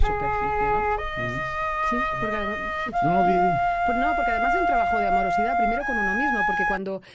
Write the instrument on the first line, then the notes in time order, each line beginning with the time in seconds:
flute
0.01 G#4
0.97 D#5
2.92 F5
5.79 G#5